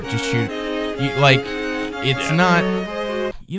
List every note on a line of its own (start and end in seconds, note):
0.00 0.45 A#3
0.00 0.49 C#4
0.00 0.48 A#4
0.00 0.49 F#5
0.45 0.92 C4
0.45 0.94 D#4
0.45 2.13 G#4
0.45 0.96 D#5
0.94 1.41 C#4
0.94 1.42 C#4
0.94 1.44 F5
1.43 1.90 C4
1.43 1.92 D#4
1.43 1.91 F#5
1.90 2.38 C#4
1.90 2.15 C#4
1.90 2.39 F5
2.13 2.37 G#4
2.13 2.84 C#5
2.37 2.85 F#3
2.37 2.84 A4
2.37 3.31 D#5
2.85 3.31 G#3
2.85 3.08 G#4
2.85 3.31 C5
3.08 3.31 F#4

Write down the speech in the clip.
just shoot you like it's Yeah. not you